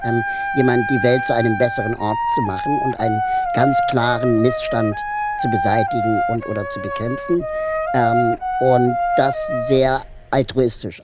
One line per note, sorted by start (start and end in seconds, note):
0.00 1.97 G5
1.98 2.44 A#5
2.44 2.94 G#5
2.96 3.45 F#5
3.45 3.94 F5
3.95 4.91 D#5
4.91 5.39 G#5
5.39 5.87 G5
5.87 6.36 F5
6.39 7.37 C#5
7.38 7.86 D#5
7.86 8.35 F5
8.38 8.87 F#5
8.87 9.32 F5
9.32 9.82 D#5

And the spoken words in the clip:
ähm, jemand die Welt zu einem besseren Ort zu machen und einen ganz klaren Missstand zu beseitigen und oder zu bekämpfen. Ähm, und das sehr altruistisch.